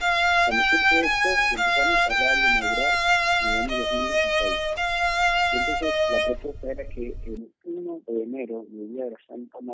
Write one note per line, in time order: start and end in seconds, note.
0.00 0.51 F5
0.51 1.03 G5
1.03 1.56 G#5
1.57 2.09 F5
2.09 2.61 G5
2.61 3.67 F5
3.68 4.74 D#5
4.76 5.82 F5
5.82 6.35 D#5